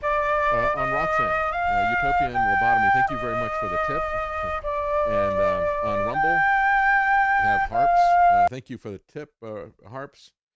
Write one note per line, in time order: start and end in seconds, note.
0.02 0.76 D5
0.76 1.51 D#5
1.51 2.28 F5
2.33 3.07 G5
3.07 4.61 D#5
4.63 6.13 D5
6.13 7.67 G5
7.72 8.48 F5